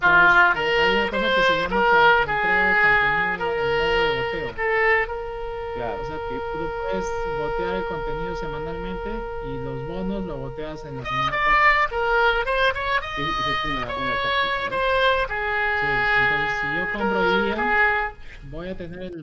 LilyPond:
\new Staff \with { instrumentName = "oboe" } { \time 4/4 \tempo 4 = 106 f'4 ais'4 c''4 ais'4 | gis'2 ais'2 | a'4 ais'2.~ | ais'1~ |
ais'2.~ ais'8 dis''8 | d''4 ais'4 c''8 cis''8 dis''4~ | dis''8 cis''4. c''4 gis'4~ | gis'2 ais'4 gis'4 | }